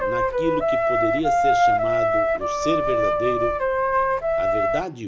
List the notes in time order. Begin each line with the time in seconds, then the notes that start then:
0.00 C5
0.31 B4
0.60 E5
1.23 F5
1.78 E5
2.39 D5
3.59 C5
4.21 E5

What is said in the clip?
naquilo que poderia ser chamado o ser verdadeiro, a verdade